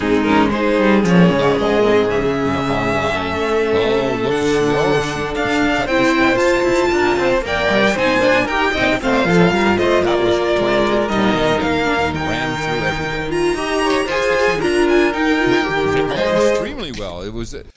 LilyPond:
<<
  \new Staff \with { instrumentName = "violin" } { \time 4/4 \tempo 4 = 115 gis'8 ais'8 c''4 cis''4 dis''4 | e''1~ | e''16 fis''2 f''4 g''8.~ | g''16 a''2 g''4 gis''8.~ |
gis''16 g''4 f''4. dis''8 d''8.~ | d''4~ d''16 dis''4 f''4 g''8.~ | g''4. ais''4. gis''4 | ais''8 gis''8 g''2 dis''4 | }
  \new Staff \with { instrumentName = "violin" } { \time 4/4 dis'4 gis'2.~ | gis'2 a'2~ | a'2.~ a'16 c''8.~ | c''4~ c''16 ais'8 c''8 d''4 c''8.~ |
c''16 ais'8 dis''8 c''8 a'8 ais'8 c''8 ais'8.~ | ais'1~ | ais'2 dis''8 cis''8 c''4 | ais'2. c''4 | }
  \new Staff \with { instrumentName = "viola" } { \time 4/4 c'8 cis'8 dis'4 cis'4. c'8 | cis'1~ | cis'16 d'2. e'8.~ | e'16 f'2 ais'4 dis'8 d'16~ |
d'16 g'8 dis'8 c'8 f'2~ f'16~ | f'4~ f'16 dis'4. d'16 dis'4~ | dis'4. f'8 g'4 gis'4 | f'4 dis'8 f'8 g'4 gis'4 | }
  \new Staff \with { instrumentName = "cello" } { \time 4/4 gis4. g8 f8 cis8 gis4 | cis2 a2~ | a16 d2 d'4 c'8.~ | c'16 f'8 e'8 d'8 c'8 ais8 g8 c'8 d'16~ |
d'16 dis'8 c'8 a8 f8 g8 a8 ais8.~ | ais16 gis4 g8 dis8 ais4 dis8.~ | dis2 dis'4 f'4 | d'4 dis'4 dis4 gis4 | }
>>